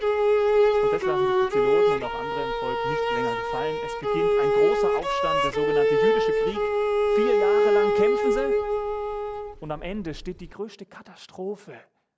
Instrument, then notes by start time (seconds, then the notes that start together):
violin
0.00 G#4
1.01 F#4
1.51 G#4
2.01 A#4
4.01 G#4
5.02 C#5
5.53 A4
6.53 G#4